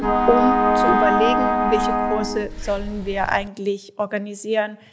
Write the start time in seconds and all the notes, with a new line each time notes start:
0.00 G#3 B3 D#4 G#4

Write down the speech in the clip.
um zu überlegen, welche Kurse sollen wir eigentlich organisieren,